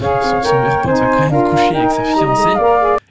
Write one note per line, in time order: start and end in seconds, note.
0.00 0.21 C#4
0.00 0.42 G#4
0.00 0.86 C#5
0.00 0.44 F5
0.22 0.43 C4
0.42 0.84 A#3
0.42 0.85 A#4
0.42 0.86 G5
0.84 1.27 C4
0.84 1.30 D#4
0.84 1.29 C5
0.84 1.29 G#5
1.28 1.71 D4
1.28 1.73 F4
1.28 2.16 A#4
1.28 1.73 F5
1.73 2.15 D#4
1.73 2.60 D#4
1.73 1.93 G5
1.93 2.13 G#5
2.13 2.36 G3
2.13 2.57 D#5
2.13 2.54 A#5
2.36 2.57 G#3
2.54 2.98 A#3
2.54 2.98 D5
2.54 2.97 F5
2.61 2.79 A#4
2.79 2.98 G#4